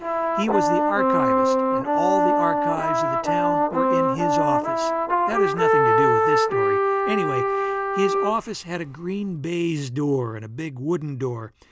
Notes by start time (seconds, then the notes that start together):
0.00 E4
0.51 D4
0.94 C4
1.84 D4
2.79 E4
3.24 D4
3.73 C4
4.17 D4
4.63 E4
5.09 F4
5.33 G4
5.57 A4
6.50 G4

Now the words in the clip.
He was the archivist, and all the archives of the town were in his office. That has nothing to do with this story. Anyway, his office had a green baize door and a big wooden door,